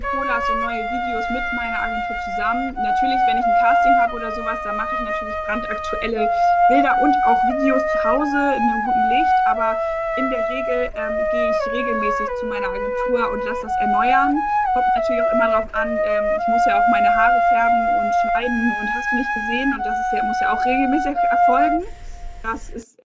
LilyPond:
\new Staff \with { instrumentName = "flute" } { \time 4/4 \tempo 4 = 88 cis''4 f''2. | fis''4 f''4 dis''2~ | dis''4 f''4 fis''4 dis''4 | gis''4 fis''4 e''2 |
dis''4 cis''4 b'2 | fis''4 gis''8 fis''8 e''4 dis''4 | f''2. gis''4~ | gis''4 fis''2 f''4 | }